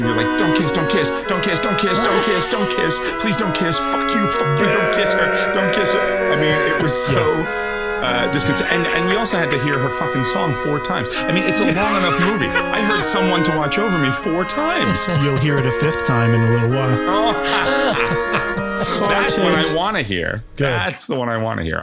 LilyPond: <<
  \new Staff \with { instrumentName = "oboe" } { \time 4/4 \tempo 4 = 97 b'4 cis''4 e''2 | dis''4 e''2.~ | e''4 dis''4 cis''4 dis''4 | f''4 fis''2 dis''4~ |
dis''2 gis''4 f''4 | gis''4 fis''4 f''4 dis''4~ | dis''4 cis''2 dis''4 | f''4 cis''4 dis''4. cis''8 | }
  \new Staff \with { instrumentName = "trumpet" } { \time 4/4 fis'2 b'4 cis''4 | b'2 cis''2 | ais'4 b'4 cis''4 b'4~ | b'4 ais'4 cis''4 b'4~ |
b'2 dis''4 cis''4~ | cis''8 c''8 ais'8 c''8 cis''4 c''4~ | c''4 ais'2 gis'4~ | gis'4 ais'4. gis'8 g'4 | }
  \new Staff \with { instrumentName = "cello" } { \time 4/4 dis'4 cis'4 gis'4 fis'4~ | fis'4 gis'2 fis'4~ | fis'1 | gis'4 cis'4 fis'2~ |
fis'2 dis'4 gis'4 | cis'4 dis'4 gis'2~ | gis'4 f'2 dis'4 | cis'8 dis'8 f'4 ais4 dis'4 | }
  \new Staff \with { instrumentName = "bassoon" } { \time 4/4 b4 ais4 gis4 ais4 | b4 e'8 dis'8 cis'4 ais4 | fis4 b4 ais4 b8 ais8 | gis4 fis4 ais4 b4~ |
b2 c'4 cis'4 | f4 dis4 cis4 gis4~ | gis4 ais2 c'4 | cis'8 c'8 ais8 gis8 g8 f8 dis4 | }
>>